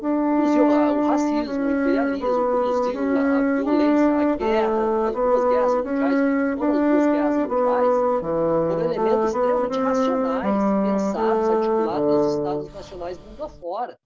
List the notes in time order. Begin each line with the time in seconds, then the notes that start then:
0.00 D4
1.45 C#4
2.20 B3
2.93 C#4
3.64 D4
4.39 A3
5.13 B3
5.83 C#4
6.60 D4
7.48 B3
8.21 E3
8.95 A3
9.32 B3
9.68 C4
10.42 G3
11.15 A3
11.90 D3